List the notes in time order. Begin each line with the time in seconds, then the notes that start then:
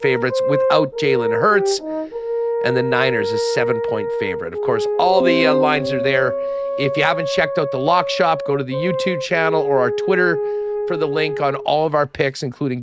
0.00 A#4
0.28 C5
0.92 A#4
1.48 G4
1.78 D#4
2.11 A#4
4.51 G#4
5.12 C5
5.72 C#5
8.70 C5
9.30 G#4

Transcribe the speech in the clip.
favorites without Jalen Hurts. And the Niners, a seven point favorite. Of course, all the uh, lines are there. If you haven't checked out the lock shop, go to the YouTube channel or our Twitter for the link on all of our picks, including